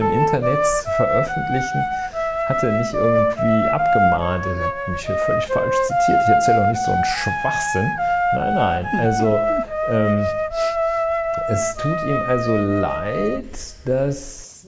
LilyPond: \new Staff \with { instrumentName = "flute" } { \time 4/4 \tempo 4 = 143 a'4 d''4 e''4 fis''4~ | fis''4 e''2 d''4 | e''4 f''4 cis''2 | dis''4 c''4 f''2 |
fis''4 gis''2 f''4 | fis''4 gis''8 fis''8 e''4 dis''4~ | dis''4 e''2. | dis''1 | }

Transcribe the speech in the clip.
im Internet veröffentlichen, hat er nicht irgendwie abgemahnt. Er hat mich hier völlig falsch zitiert. Ich erzähle auch nicht so einen Schwachsinn. Nein, nein. Also ähm, es tut ihm also leid, dass